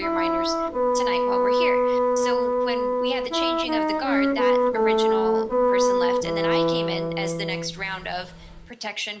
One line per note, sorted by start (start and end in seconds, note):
0.00 0.72 E4
0.72 3.28 B3
3.30 3.66 E4
3.66 4.02 D#4
4.02 4.35 C#4
4.35 4.72 B3
4.72 5.45 A3
5.48 6.22 B3
6.22 7.68 E3